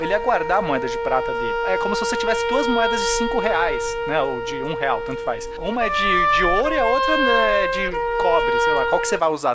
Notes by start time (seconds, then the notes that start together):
0.00 A#4
5.79 D5
6.63 C5
7.92 A#4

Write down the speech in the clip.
Ele ia guardar a moeda de prata dele. É como se você tivesse duas moedas de cinco reais, né? Ou de um real, tanto faz. Uma é de, de ouro e a outra é de cobre, sei lá. Qual que você vai usar?